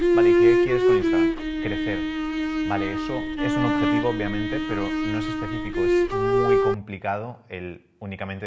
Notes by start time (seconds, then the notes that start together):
0.00 F4
0.67 F#4
1.01 E4
1.38 D#4
3.37 D4
4.04 D#4
5.74 F4
6.10 G4